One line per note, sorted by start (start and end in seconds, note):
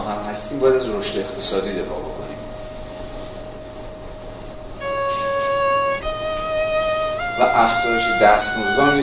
0.00 4.80 D#5
4.81 6.01 C#5
6.02 7.18 D#5
7.18 8.38 F5
8.41 9.01 F#5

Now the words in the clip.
هم هستیم باید از رشد اقتصادی دفاع بکنیم. و افزایش دستمزد یه